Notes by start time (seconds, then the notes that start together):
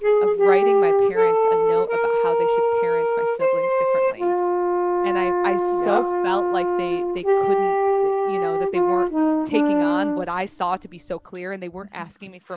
0.00 G#4
0.36 G4
1.13 A4
1.86 A#4
3.38 C5
4.15 F4
7.23 G4
8.71 F4
9.10 D#4
9.49 D4